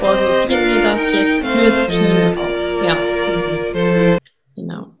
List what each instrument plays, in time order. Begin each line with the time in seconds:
0.00 cello C4, viola G4, violin C5 D#5
0.47 cello D4, viola F4, violin A#4 F5
0.93 viola D#4, cello D#4, violin G5
1.39 cello A3, viola C4, violin C5 F5
1.87 cello F3, viola F4, violin A4 D#5
2.34 cello A#3, violin A#4 D5
3.73 cello F3, violin A4 C5
3.94 viola E4